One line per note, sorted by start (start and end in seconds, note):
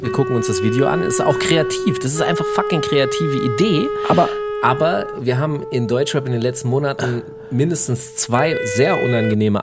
0.00 2.07 F#4
2.13 5.22 G#4
5.22 8.32 A4
8.32 9.34 B4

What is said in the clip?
wir gucken uns das Video an. Ist auch kreativ. Das ist einfach fucking kreative Idee. Aber Aber wir haben in Deutschrap in den letzten Monaten mindestens zwei sehr unangenehme